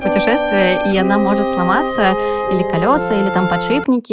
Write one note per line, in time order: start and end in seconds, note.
0.00 0.96 B3
0.00 0.95 D4
0.00 0.97 D5
0.00 0.94 G5
0.94 1.93 C4
0.94 1.92 G4
0.94 3.84 C5
0.94 2.88 D#5
1.95 2.43 G#3
1.95 2.93 G#4
2.45 2.91 G3
2.91 3.84 F3
2.91 3.84 A4
2.91 3.84 F5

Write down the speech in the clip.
путешествие, и она может сломаться, или колеса, или там подшипники,